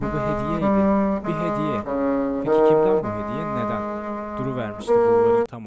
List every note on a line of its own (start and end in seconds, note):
0.01 0.60 G#3
0.60 1.20 G3
1.23 1.83 G#3
1.84 2.45 C#3
2.45 3.02 D#3
3.02 4.83 G#3
4.86 5.46 A#3